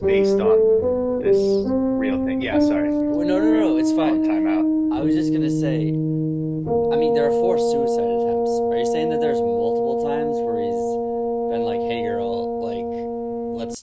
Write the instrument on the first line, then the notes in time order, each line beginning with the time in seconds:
tuba
0.01 G3
0.42 A3
0.81 B3
1.24 G3
1.64 C4
2.52 D4
3.34 D#4
4.98 D#3
6.67 A#3